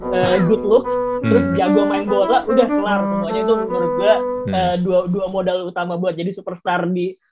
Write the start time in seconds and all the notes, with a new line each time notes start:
0.00 B2
0.83 B3
1.20 C#4
1.63 D4
2.07 B3
2.21 E4
2.48 C4
2.67 D4
2.85 G3
3.27 A3
3.67 B3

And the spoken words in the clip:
Uh, good looks, terus hmm. jago main bola, udah kelar semuanya itu menurut gue hmm. uh, dua dua modal utama buat jadi superstar di